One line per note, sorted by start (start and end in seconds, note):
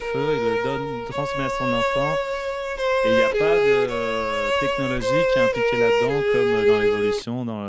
0.00 1.11 A#4
1.11 2.77 C#5
2.77 3.32 C5
3.32 3.88 G#4
3.88 4.99 C#5
5.01 5.53 C5
5.53 6.08 A#4
6.08 7.19 G#4